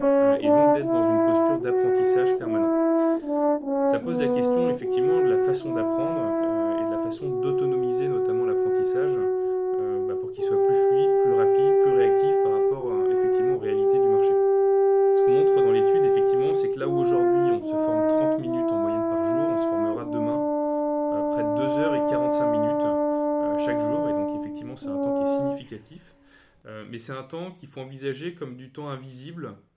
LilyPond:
\new Staff \with { instrumentName = "horn" } { \time 4/4 \tempo 4 = 75 cis'8 d'8 e'4 fis'4 e'4 | d'8 cis'8 b4 fis'4 e'4~ | e'4 fis'2.~ | fis'4 g'2. |
fis'4 g'2.~ | g'4 f'4 dis'4 e'4~ | e'4 d'2.~ | d'2. cis'4 | }